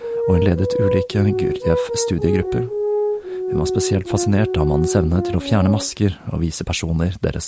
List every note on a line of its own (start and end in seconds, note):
0.00 0.54 A#4
0.55 1.09 B4
1.10 1.60 F#4
1.60 1.87 B4
1.87 2.14 A#4
2.17 2.41 G#4
2.41 2.67 F#4
2.67 3.20 G#4
3.23 4.03 F#4
4.04 4.31 F4
4.31 5.11 F#4
5.12 5.37 F4
5.37 5.90 C#4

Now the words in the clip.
og hun ledet ulike Gurdjieff-studiegrupper. Hun var spesielt fascinert av mannens evne til å fjerne masker og vise personer deres